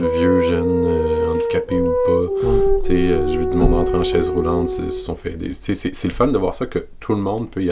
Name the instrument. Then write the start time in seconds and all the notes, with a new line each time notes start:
horn
0.00 B4
0.54 A#4
1.68 B4
2.26 G4
2.82 F#4